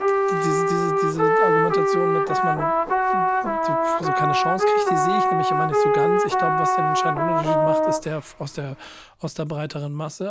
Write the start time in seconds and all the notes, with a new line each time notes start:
0.00 G4
1.18 A4
1.70 G4
2.28 F#4
2.58 E4
2.89 F#4
3.45 E4
4.03 F#4
4.59 G#4
4.86 F#4
5.71 G#4
6.31 F#4
7.16 E4
7.44 D#4